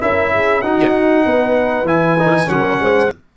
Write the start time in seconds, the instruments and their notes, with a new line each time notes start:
0.00 tuba C#4, trombone E4, horn A#4, trumpet E5
0.32 horn G#4
0.61 tuba D#4, trombone D#4, horn F#4, trumpet F#5
1.26 tuba B3, horn B4
1.83 tuba E3, trombone E4, trumpet G#5
2.19 trombone D#4
2.46 tuba F#3, trombone C#4, trumpet F#5
2.52 horn A#4
2.79 tuba G#3, horn C5